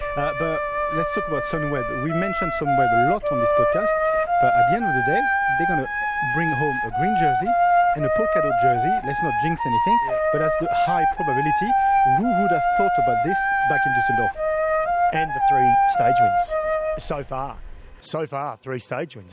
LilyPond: \new Staff \with { instrumentName = "flute" } { \time 4/4 \tempo 4 = 113 d''1 | e''4 f''4 d''4 dis''4 | f''4 g''2 gis''4~ | gis''4 fis''4 f''4 dis''4 |
f''8 fis''8 gis''4 ais''4 dis''4 | f''8 g''8 gis''4 g''4 f''4~ | f''4 g''2 dis''4 | f''8 g''16 gis''16 g''4 f''4 dis''4 | }